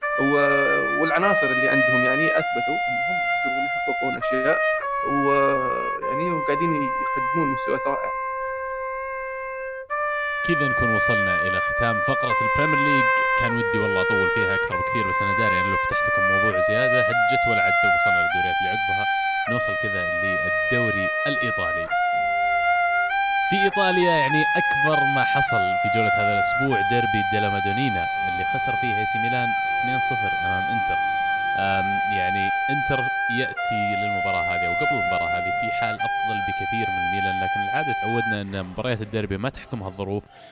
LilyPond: \new Staff \with { instrumentName = "trumpet" } { \time 4/4 \tempo 4 = 50 d''4 dis''4 f''4. dis''8 | cis''4 c''2.~ | c''16 d''2 c''4 ais'8.~ | ais'16 c''4 d''8 dis''8 f''4 g''8.~ |
g''16 dis''2 f''4 g''8 gis''16 | ais''16 gis''8 g''8 f''4 g''4.~ g''16~ | g''1 | f''2 g''2 | }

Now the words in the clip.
والعناصر اللي عندهم يعني أثبتوا إنهم يقدرون يحققون أشياء ويعني وقاعدين يقدمون مستويات رائعة. كذا نكون وصلنا إلى ختام فقرة البريمير ليج. كان ودي والله أطول فيها أكثر بكثير بس أنا داري يعني لو فتحت لكم موضوع زيادة هجت ولا عاد وصلنا للدوريات اللي عقبها. نوصل كذا للدوري الإيطالي. في إيطاليا يعني أكبر ما حصل في جولة هذا الأسبوع ديربي ديلا مادونينا اللي خسر فيه إي سي ميلان 2-0 أمام إنتر. يعني إنتر يأتي للمباراة هذه أو قبل المباراة هذه في حال أفضل بكثير من ميلان لكن العادة تعودنا أن مباريات الديربي ما تحكمها الظروف